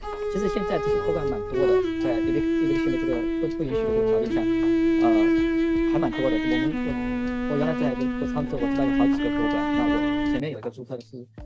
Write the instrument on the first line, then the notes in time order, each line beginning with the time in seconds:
viola
0.03 G#4
1.54 F#4
1.84 E4
3.70 A3
4.30 E4
6.11 D#4
6.72 B3
8.59 C#4
9.18 D4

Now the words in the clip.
其实现在这些 program 蛮多的，在 evic eviction 的这个不不允许的这个条件下，呃，还蛮多的。我们我 我原来在不仓子，我知道有好几个 program。那我前面有一个租客是